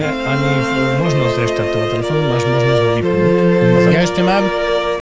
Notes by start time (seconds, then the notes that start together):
0.00 A3 C4 C5 F5
1.02 F4 D#5
2.00 A#3 A#4 D5
3.01 F3 A4 C5
3.99 A#3 A#4 D5